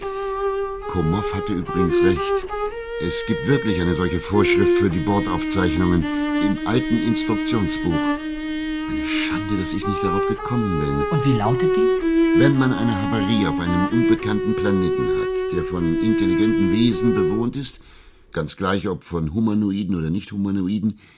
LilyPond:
\new Staff \with { instrumentName = "viola" } { \time 4/4 \tempo 4 = 110 g'4. gis'4. g'8 f'8 | g'8 gis'8 ais'2. | f'4 dis'2 d'4 | dis'2~ dis'8 d'8 dis'4~ |
dis'2 g'4 gis'4~ | gis'4 fis'4 e'4 cis'4~ | cis'4 d'8 e'8 fis'2~ | fis'4 e'2 fis'4 | }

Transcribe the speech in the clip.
Komov hatte übrigens recht. Es gibt wirklich eine solche Vorschrift für die Bordaufzeichnungen im alten Instruktionsbuch. Eine Schande, dass ich nicht darauf gekommen bin. Und wie lautet die? Wenn man eine Havarie auf einem unbekannten Planeten hat, der von intelligenten Wesen bewohnt ist, ganz gleich ob von Humanoiden oder nicht Humanoiden,